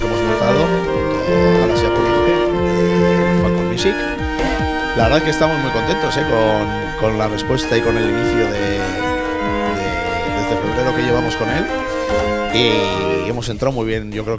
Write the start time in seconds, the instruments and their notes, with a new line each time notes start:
0.00 cello A#3, viola F4, violin A#4 D5
0.22 cello A3
0.40 cello G3, viola G4
0.62 cello F3
0.83 cello D#3, violin C5
1.23 cello F3, viola F4, violin A4
1.65 cello A#2, violin A#4 D5
1.88 cello C3
2.08 cello D3
2.27 cello D#3
2.48 cello F3, violin A4 C5
3.76 cello D4, violin A#4 G#5
4.15 viola D#4, cello D#4, violin G5
4.98 cello D#3
7.28 cello D#4
7.61 violin G#5
7.70 cello D4, viola F4
8.10 violin F5
8.53 viola D#4, cello D#4, violin F#5
8.77 cello C#4
8.97 cello B3, violin B4
9.18 cello A#3
9.37 cello G#3, violin F5
9.77 cello A#3, violin A#4
10.24 viola D4
10.61 cello D#3, viola D#4, violin G5
11.26 cello D#4
11.43 cello D4
11.67 cello C4, violin C5
11.85 cello A#3
12.08 cello G#3, violin F5
12.49 cello A#3, viola D4, violin A#4
12.69 violin D#5
12.92 cello D#3, viola G4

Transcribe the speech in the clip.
que hemos montado junto a Galaxia Purife, eh, el Funcore Music. La verdad es que estamos muy contentos eh, con, con la respuesta y con el inicio de, de- desde febrero que llevamos con él. Y hemos entrado muy bien, yo creo